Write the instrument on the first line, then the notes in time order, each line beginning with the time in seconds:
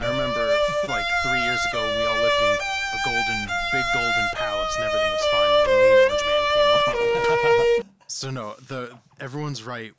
violin
0.02 D5
0.88 F5
1.73 D5
2.59 G5
3.47 F5
4.35 D#5
5.22 D5
5.65 C5
6.08 D5
6.93 A#4